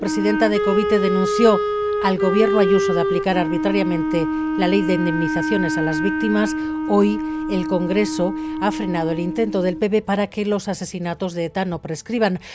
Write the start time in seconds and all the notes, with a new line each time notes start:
0.00 D#4
0.52 G#4
2.16 G4
3.28 D#4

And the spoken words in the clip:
presidenta de Covite denunció al gobierno Ayuso de aplicar arbitrariamente la ley de indemnizaciones a las víctimas, hoy el Congreso ha frenado el intento del PP para que los asesinatos de ETA no prescriban,